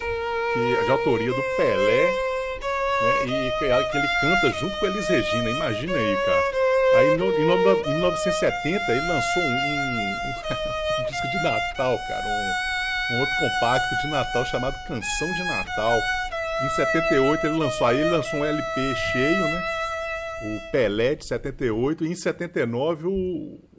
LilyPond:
\new Staff \with { instrumentName = "violin" } { \time 4/4 \tempo 4 = 92 ais'2 c''2 | cis''4 dis''4 f''4 dis''4~ | dis''4 cis''4 c''4 ais'4 | dis''4 f''2. |
dis''4 f''4 fis''2~ | fis''2. gis''4 | fis''4 e''2 dis''4 | e''1 | }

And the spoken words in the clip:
que de autoria do Pelé, né, e que, que ele canta junto com Elis Regina. Imagina aí, cara. Aí no, em, 1970 ele lançou um, um, um, disco de Natal, cara, um, um outro compacto de Natal chamado Canção de Natal. Em 78 ele lançou, aí ele lançou um LP cheio, né? O Pelé de 78 e em 79 o,